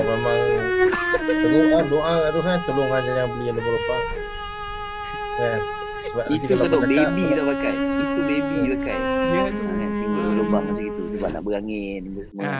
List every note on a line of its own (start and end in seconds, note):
0.00 0.58 G#4
0.58 0.88 F#4
0.89 1.19 F4
1.19 1.78 D#4
1.81 3.58 G#4
3.58 4.16 A#4
4.16 6.53 G#4
6.53 8.89 C#4
8.89 9.48 C4
9.49 11.28 G#3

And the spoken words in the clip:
memang teruk ah doa kat Tuhan tolong lah jangan beli yang lubang-lubang. Kan? Sebab nanti itu kalau kau tahu cakap baby tak pakai itu baby Hmm. pakai Ya tu. ha, kan singlet Baru. lubang macam gitu sebab nak berangin benda semua Ah, kan.